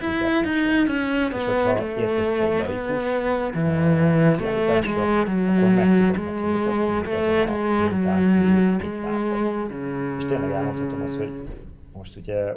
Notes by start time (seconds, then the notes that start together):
0.00 E4
0.44 D#4
0.87 C#4
1.31 B3
1.78 A3
2.65 B3
3.54 E3
4.39 A3
4.85 G#3
5.26 F#3
6.16 G#3
7.05 A3
7.48 G#3
7.91 F#3
8.82 G#3
9.70 C#3